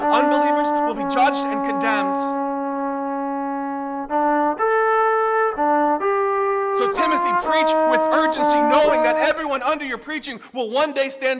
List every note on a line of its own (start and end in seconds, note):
0.00 0.93 D4
0.93 4.09 C#4
4.09 4.56 D4
4.58 5.53 A4
5.56 6.00 D4
6.00 6.94 G4
6.96 7.43 F4
7.44 8.37 D#4
8.37 8.84 D4
8.86 9.33 D#4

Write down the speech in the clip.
Unbelievers will be judged and condemned. So, Timothy, preach with urgency, knowing that everyone under your preaching will one day stand